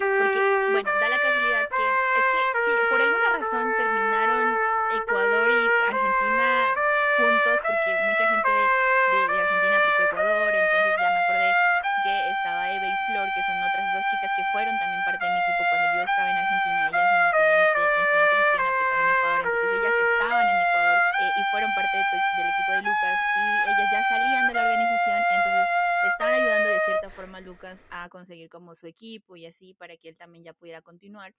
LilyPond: \new Staff \with { instrumentName = "trumpet" } { \time 4/4 \tempo 4 = 71 g'4 d''4 c''4 ais'4 | a'2 ais'4 c''4 | d''4 e''4 c''4 d''4 | dis''4 f''4 g''2~ |
g''2 f''4 g''4 | f''8 dis''8 d''4 c''4 ais'4 | f''4 g''2 gis''4 | g''4 f''2 dis''4 | }